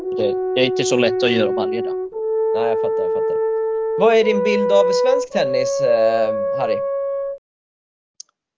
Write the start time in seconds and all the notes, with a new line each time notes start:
0.00 F#4
2.12 A4
4.20 B4
5.30 C#5